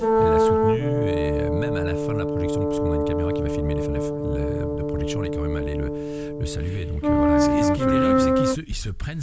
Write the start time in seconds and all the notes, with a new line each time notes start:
0.00 A3
0.77 D3
7.01 D4
7.77 C4